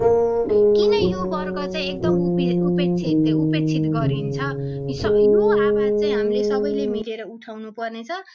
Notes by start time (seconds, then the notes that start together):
0.00 A#3
0.48 G#3
1.00 F#3
2.02 F3
3.01 D#3
3.99 C#3
5.01 G#3